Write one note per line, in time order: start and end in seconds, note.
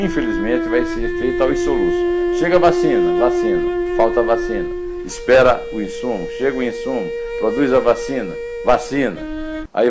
0.00 1.01 E4
1.01 5.08 F4
5.08 9.14 A#4
9.14 9.65 D#4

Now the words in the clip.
infelizmente, vai ser feita aos soluços. Chega vacina, vacina, falta vacina, espera o insumo, chega o insumo, produz a vacina, vacina. Aí